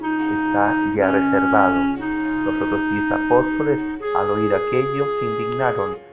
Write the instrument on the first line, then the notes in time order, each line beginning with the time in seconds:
clarinet
0.00 D#4
0.97 C#4
1.98 D#4
3.99 G#4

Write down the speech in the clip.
Está ya reservado. Los otros diez apóstoles, al oír aquello, se indignaron